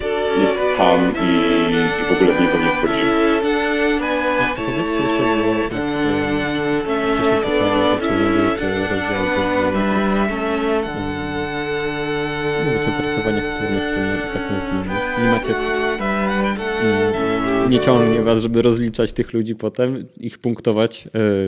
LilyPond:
<<
  \new Staff \with { instrumentName = "violin" } { \time 4/4 \tempo 4 = 105 d''2 e''4 fis''4 | g''4 e''4 fis''4 gis''4 | a''2 fis''2 | e''4 d''4 e''4 fis''4~ |
fis''4 e''2 fis''4~ | fis''1~ | fis''2 g''4 fis''4 | e''8 fis''16 g''16 fis''4 e''4 d''4 | }
  \new Staff \with { instrumentName = "violin" } { \time 4/4 a'4 b'4 a'2 | b'4 a'2 b'4 | cis''2 a'2~ | a'1 |
b'2 a'2~ | a'1~ | a'2 b'4 fis'4 | b'4 a'4. g'8 fis'4 | }
  \new Staff \with { instrumentName = "viola" } { \time 4/4 fis'2 e'4 d'4~ | d'4 e'4 d'2 | e'2 d'2 | cis'4 d'4 e'4 d'4~ |
d'2 cis'4 d'4~ | d'1~ | d'1~ | d'2 cis'4 a4 | }
  \new Staff \with { instrumentName = "cello" } { \time 4/4 d'8 cis'8 b4 cis'4 d'4 | b4 cis'4 d'4 b4 | a2 d2 | a4 b4 cis'4 d'4 |
b4 g4 a4 d4~ | d1 | d'4 cis'4 b4 a4 | g4 a4 a,4 d4 | }
>>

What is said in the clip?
jest scam i, i w ogóle w niego nie wchodzimy. No, a powiedzcie jeszcze, bo jak ym, wcześniej pytałem o to, czy znajdujecie rozjazdy w tych ym, no wiecie, opracowaniach wtórnych, to na, tak nazwijmy. Nie macie ym, nie ciągnie was, żeby rozliczać tych ludzi potem, ich punktować